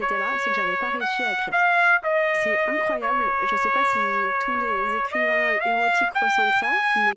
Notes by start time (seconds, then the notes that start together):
0.00 C#5
1.00 F#5
1.51 F5
2.03 D#5
3.01 C#5
5.11 D#5
5.60 F5
6.14 G5
6.62 G#5